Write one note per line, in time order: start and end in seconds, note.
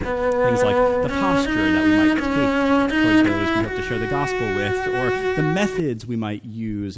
0.04 1.09 B3
1.09 1.45 C#4
1.45 2.17 D#4
2.19 2.89 C#4
2.89 3.25 D#4
3.27 3.63 E4
3.64 5.80 F#4